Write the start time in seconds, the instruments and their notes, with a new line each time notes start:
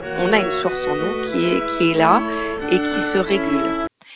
0.00 double bass A#3, cello F#4, clarinet C#5, oboe F#5
0.34 oboe E5
0.64 double bass B3, clarinet B4, oboe D#5
0.99 double bass A3
1.27 double bass G#3, cello E4, oboe E5
1.96 double bass A3, clarinet A4, oboe C#5
2.60 cello D4, double bass D4, oboe F#5
3.24 double bass C#4, cello E4, oboe E5